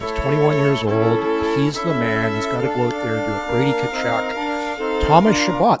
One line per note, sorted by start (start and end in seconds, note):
0.00 1.72 A3
0.00 0.86 E4
0.00 0.88 A4
0.00 0.87 C#5
0.87 1.74 C#4
0.87 1.73 E4
0.87 1.74 A4
1.73 2.60 C#4
1.73 2.61 E4
1.73 3.47 A4
1.73 2.59 E5
2.59 3.46 D4
2.59 3.92 D4
2.59 5.63 F5
3.46 3.89 A#3
3.46 4.77 A#4
3.90 4.34 C4
3.90 4.34 D#4
4.34 4.78 D4
4.77 5.21 C4
4.77 5.22 D#4
4.77 5.19 A4
5.19 5.64 D4
5.19 5.64 F4
5.19 5.62 A#4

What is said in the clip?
He's 21 years old. He's the man. He's got to go out there and do a Brady Tkachuk. Thomas Chabot.